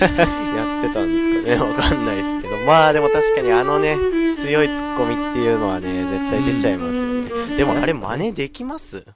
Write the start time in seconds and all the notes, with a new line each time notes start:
0.00 D4
0.95 E4
1.46 D4
2.44 B4
2.93 A4
3.41 F#4
3.62 G4
3.90 F#4
4.12 E4
4.36 D4
5.82 C#4
6.78 B3
7.29 A#3
7.47 D4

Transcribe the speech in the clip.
やってたんですかね。わかんないですけど。まあでも確かにあのね強いツッコミっていうのはね絶対出ちゃいますよね、でもあれ真似できます？